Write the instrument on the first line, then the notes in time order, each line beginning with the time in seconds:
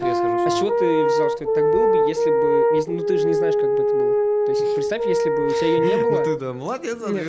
horn
0.00 F4
0.67 A#4
1.44 A4
2.13 A#4
2.87 G#4
4.96 A#4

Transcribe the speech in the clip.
я схожу с А с ума. чего ты взял, что это так было бы, если бы... Если, ну, ты же не знаешь, как бы это было. То есть, представь, если бы у тебя ее не было... Ну ты да, молодец, Нет, Андрей.